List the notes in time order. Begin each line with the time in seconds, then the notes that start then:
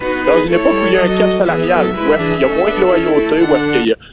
0.00 B3 D#4 F#4 B4
0.24 G#4
0.46 A3 E4 A4 C#5
0.70 G3
0.94 F#3 F#4 D#5
1.45 E3 B3 G#4 E5
1.70 F#3 A4
1.94 G#3 E4 B4
2.15 E3 D4 G#4
2.40 A3 C#4 A4
2.64 B3 D4
2.88 C#4 E4
3.14 A3
3.38 D3 D4 F#5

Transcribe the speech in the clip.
dans une époque où il y a un cap salarial, où est-ce qu'il y a moins de loyauté, où est-ce qu'il y a